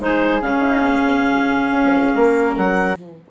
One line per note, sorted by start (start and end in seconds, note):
0.00 0.41 G#3
0.00 0.41 D#4
0.00 2.18 G#4
0.00 0.41 C5
0.41 1.71 C#3
0.41 2.96 C#4
0.41 2.55 F5
1.71 2.12 C#4
2.15 2.56 A#3
2.15 2.96 A#4
2.56 2.96 F#3
2.56 2.96 F#5